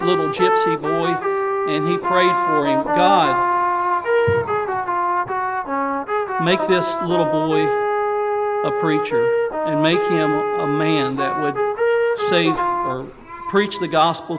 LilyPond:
\new Staff \with { instrumentName = "trombone" } { \time 4/4 \tempo 4 = 148 g'4 a'4 g'8 fis'8 g'4~ | g'4 f'4. dis'8 d'4 | f'2 ais'4 gis'8 fis'8 | f'4 fis'4 cis'4 gis'8 fis'8 |
e'16 dis'16 e'4 dis'4 gis'4.~ | gis'2~ gis'8 ais'4 dis'8~ | dis'8 gis'2. fis'8~ | fis'8 gis'8 ais'4 gis'8. fis'16 f'4 | }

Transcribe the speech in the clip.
little gypsy boy and he prayed for him God, make this little boy a preacher and make him a man that would save or preach the gospel